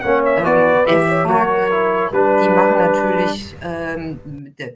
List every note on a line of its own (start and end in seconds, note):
0.00 0.45 A#3
0.00 0.43 C#4
0.00 0.43 C#5
0.00 0.21 F#5
0.25 0.45 E5
0.43 0.86 B3
0.43 0.85 F#4
0.43 1.06 B4
0.43 0.86 D5
0.86 1.26 E3
0.86 1.28 G4
0.86 1.28 E5
1.08 1.28 C#5
1.26 2.10 F#3
1.26 1.70 F#4
1.26 2.12 A#4
1.26 2.12 C#5
1.70 2.12 E4
2.11 3.37 G3
2.11 3.38 D4
2.11 3.38 B4